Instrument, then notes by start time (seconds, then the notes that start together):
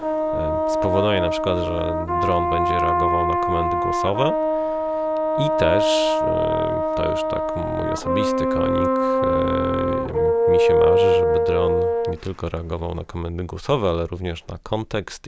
trombone
0.00 D#4
2.07 F4
4.13 D#4
8.01 C4
10.09 A#3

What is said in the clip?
E, spowoduje na przykład, że dron będzie reagował na komendy głosowe. I też, e, to już tak mój osobisty konik, mi się marzy, żeby dron nie tylko reagował na komendy głosowe, ale również na kontekst